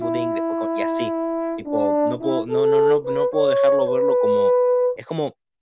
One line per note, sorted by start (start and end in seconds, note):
0.00 1.64 E4
1.65 2.20 D4
2.20 2.48 E4
2.48 3.03 A4
3.04 3.32 B4
3.32 3.86 C#5
3.86 4.96 B4